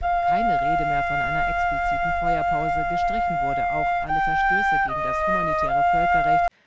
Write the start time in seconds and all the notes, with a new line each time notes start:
0.01 F5
4.07 G5
4.88 D#5
5.68 F5